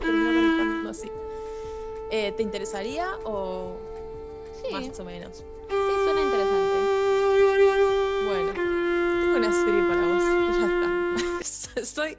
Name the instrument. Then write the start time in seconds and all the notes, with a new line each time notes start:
violin
0.03 E4
0.96 A4
5.69 G4
8.55 F4